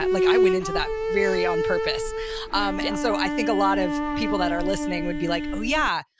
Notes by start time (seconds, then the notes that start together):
0.00 F#4
0.62 G4
0.83 A4
2.53 D4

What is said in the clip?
Totally. Like I went into that very on purpose. Um Yeah. and so I think a lot of people that are listening would be like, "Oh yeah,